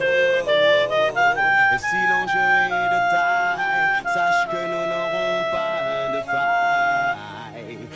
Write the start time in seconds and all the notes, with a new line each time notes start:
0.00 C5
0.46 D5
0.89 D#5
1.14 F5
1.35 G5
1.81 G#5
2.26 G5
2.69 F5
3.56 G5
4.04 F5
4.46 E5
6.26 F5